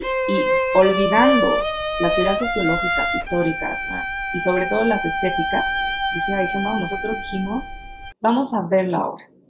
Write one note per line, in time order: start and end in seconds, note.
0.02 0.81 C5
0.81 1.61 D5
1.61 2.41 D#5
2.41 3.22 F5
3.25 8.12 G5